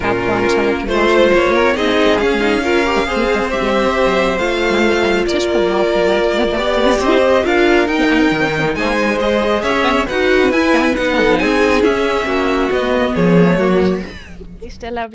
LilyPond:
<<
  \new Staff \with { instrumentName = "violin" } { \time 4/4 \tempo 4 = 137 ais'2 c''4 cis''4 | dis''4 f''2. | e''2 f''2 | d''1 |
dis''4 f''4 g''2 | gis''4 dis''4 e''4 fis''4 | gis''4 fis''4 gis''4 e''4~ | e''4 dis''4 cis''2 | }
  \new Staff \with { instrumentName = "violin" } { \time 4/4 f'2 c''4. ais'8 | gis'2 ais'4 c''4~ | c''1 | ais'2. d''4 |
c''4 ais'2. | c''2 cis''4 b'4~ | b'4. a'8 gis'2 | fis'2 gis'4 fis'4 | }
  \new Staff \with { instrumentName = "viola" } { \time 4/4 cis'2 f'2 | dis'4 cis'8 dis'8 f'8 g'8 gis'4 | g'2 f'2~ | f'2. g'4~ |
g'4 f'4 dis'2~ | dis'4 gis'2 fis'4 | e'4 dis'2 cis'4~ | cis'4 b2 ais4 | }
  \new Staff \with { instrumentName = "cello" } { \time 4/4 ais,4 ais4 a4 ais4 | c'4 cis'2 c'4~ | c'2 a2 | ais2. b4 |
c'4 d'4 dis'4 dis4 | gis2 cis'4 dis'4 | e'4 b4 c'4 cis'4 | ais4 b4 f4 fis4 | }
>>